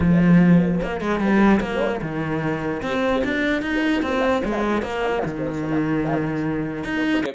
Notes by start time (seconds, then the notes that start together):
0.00 F3
0.82 A#3
1.00 G#3
1.19 G3
1.60 A#3
2.01 D#3
2.82 C4
3.23 D4
3.62 D#4
4.02 C4
4.44 G#3
4.82 A#3
5.25 D#3
6.84 D#4